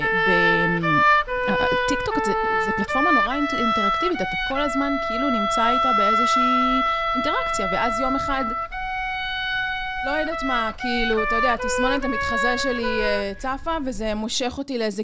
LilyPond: \new Staff \with { instrumentName = "oboe" } { \time 4/4 \tempo 4 = 145 a'2 d''4 b'4~ | b'4 a'2 d''4 | e''2 fis''4 e''4~ | e''1~ |
e''1~ | e''4 fis''2.~ | fis''4 e''4 fis''4 d''4 | b'4 cis''2 b'4 | }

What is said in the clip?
ב טיק טוק זה, זה פלטפורמה נורא אינטראקטיבית, אתה כל הזמן כאילו נמצא איתה באיזושהי אינטראקציה, ואז יום אחד לא יודעת מה, כאילו, אתה יודע, תסמונת המתחזה שלי uh, צפה, וזה מושך אותי לאיזה